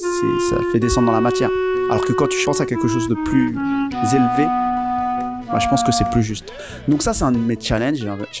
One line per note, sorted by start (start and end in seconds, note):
0.00 0.78 F4
0.78 2.70 F#4
2.70 3.09 E4
3.11 3.50 D#4
3.51 3.89 C#4
3.89 5.45 B3
5.45 6.23 A#3